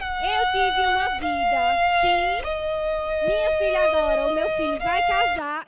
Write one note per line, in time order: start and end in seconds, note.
0.00 1.20 F#5
1.21 2.41 F5
2.44 4.79 D#5
4.79 5.39 F5